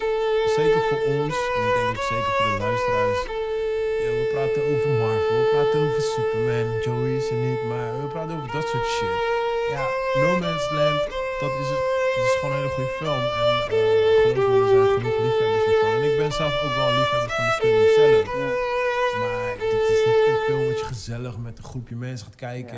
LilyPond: \new Staff \with { instrumentName = "violin" } { \time 4/4 \tempo 4 = 92 a'2 b'4 cis''4 | b'4 a'2.~ | a'1~ | a'4 ais'2 c''4 |
d''4 c''2. | d''4 a'4 g'4 a'4~ | a'4 d''4. e''8 a'4 | b'2 a'2 | }